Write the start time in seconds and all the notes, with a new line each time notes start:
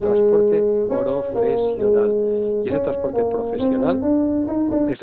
0.01 G#3
0.89 C#4
1.34 A#3
1.77 G#3
2.69 C#4
3.13 A#3
3.59 C4
4.02 D4
4.47 D#4
4.70 D4